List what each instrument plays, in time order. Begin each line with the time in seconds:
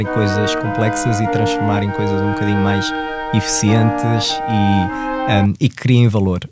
0.00 bassoon B3, clarinet D#4, oboe F#4, flute D#5
0.31 bassoon A#3
0.62 bassoon G#3, oboe B4, flute F5
1.22 bassoon A#3, clarinet D4, oboe A#4
1.81 bassoon D#3, clarinet D#4, flute G5
3.05 bassoon D#4
3.64 clarinet A#3, bassoon D4, flute G#5
4.26 clarinet D#4, bassoon D#4, flute G5
4.86 bassoon C4, oboe C5, flute G#5
5.17 flute G5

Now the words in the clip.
em coisas complexas e transformar em coisas um bocadinho mais eficientes e um, e que criem valor.